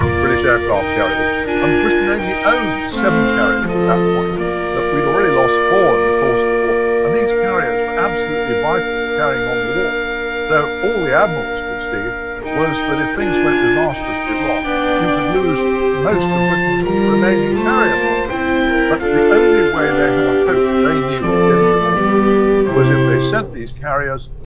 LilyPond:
<<
  \new Staff \with { instrumentName = "oboe" } { \time 4/4 \tempo 4 = 82 d''4 g''4 gis''4 g''4 | f''4 dis''4 d''2~ | d''2 f''2~ | f''1~ |
f''4 g''4 gis''4 g''4~ | g''2 a''4 ais''4 | a''4 g''4 f''2 | e''4 d''2 c''4 | }
  \new Staff \with { instrumentName = "viola" } { \time 4/4 ais'1 | c''4 a'4 ais'2~ | ais'1~ | ais'1~ |
ais'2.~ ais'8 c''8 | d''4 c''2 ais'4 | c''4. ais'8 a'4 g'4~ | g'4 a'4 g'2 | }
  \new Staff \with { instrumentName = "viola" } { \time 4/4 f'4 dis'4 f'4 dis'4 | c'4 f'2.~ | f'2 d'2~ | d'1~ |
d'4 dis'4 f'4 dis'4 | d'4 g'4 f'2~ | f'4 e'4 f'4 d'4 | c'4. b16 a16 b4 e'4 | }
  \new Staff \with { instrumentName = "double bass" } { \time 4/4 ais4 dis'4 d'4 dis'4 | a4 f4 ais2~ | ais1~ | ais1~ |
ais4 dis'4 d'4 dis'4 | b4 c'4 f4 g4 | a8 ais8 c'4 d'4 b4 | c'4 f4 g4 c4 | }
>>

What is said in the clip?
British aircraft carriers. And Britain only owned seven carriers at that point, that we'd already lost four in the course of the war. And these carriers were absolutely vital to carrying on the war. So all the admirals could see was that if things went disastrously wrong, you could lose most of Britain's remaining carrier force. But the only way they had a hope they knew of getting to Malta was if they sent these carriers